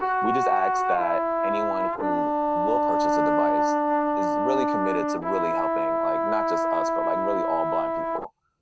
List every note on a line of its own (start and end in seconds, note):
0.00 0.99 F#4
0.99 1.99 E4
2.00 5.21 D4
5.21 8.21 E4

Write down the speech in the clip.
we just ask that anyone who will purchase a device is really committed to really helping like not just us but like really all blind people